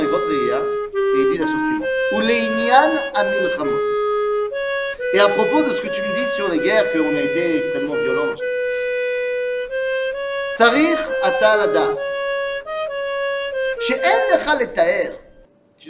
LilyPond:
\new Staff \with { instrumentName = "clarinet" } { \time 4/4 \tempo 4 = 133 gis'2 g'4 dis'4 | c''4 cis''2 c''4 | gis'2 cis''4 b'4~ | b'4 cis''4. b'4.~ |
b'4. ais'4 b'4.~ | b'4. c''4 cis''4 dis''8~ | dis''8 c''4 gis'4 cis''4. | dis''8 cis''4. c''8 ais'8 c''4 | }